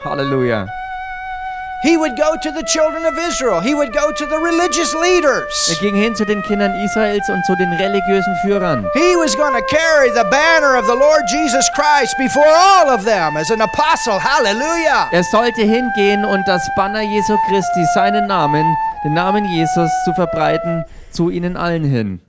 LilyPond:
\new Staff \with { instrumentName = "flute" } { \time 4/4 \tempo 4 = 92 cis''4 fis''2. | e''2 d''2~ | d''4. dis''8 f''4 g''4 | f''4 dis''8 d''8 c''4 d''4 |
c''4 f''4 g''2 | a''1 | g''2 a''4 f''4 | a''4 gis''4 fis''4 e''4 | }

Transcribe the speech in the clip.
Halleluja. He would go to the children of Israel, he would go to the religious Er leaders. ging hin zu den Kindern Israels und zu den religiösen Führern. He was going to carry the banner of the Lord Jesus Christ before all of them as an apostle. Hallelujah. Er sollte hingehen und das Banner Jesu Christi, seinen Namen, den Namen Jesus zu verbreiten, zu ihnen allen hin.